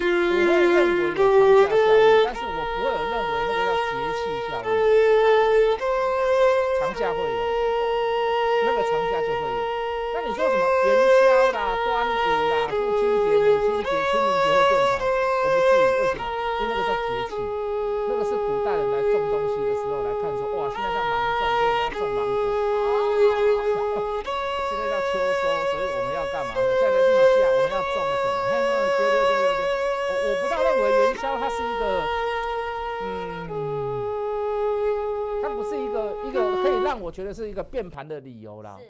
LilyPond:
\new Staff \with { instrumentName = "violin" } { \time 4/4 \tempo 4 = 52 f'4 g'8 a'8 ais'2 | a'4 c''4 ais'2~ | ais'4 c''4 ais'4 gis'4 | cis''4 c''4 ais'4 gis'4~ |
gis'2 ais'4 gis'4~ | gis'4 cis''2 c''4 | cis''2~ cis''8 c''8 ais'4~ | ais'4 gis'2~ gis'8 fis'8 | }